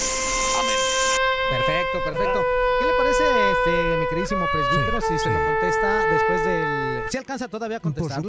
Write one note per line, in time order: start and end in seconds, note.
0.00 2.12 C5
2.14 4.28 B4
4.28 5.00 C#5
5.00 7.12 A4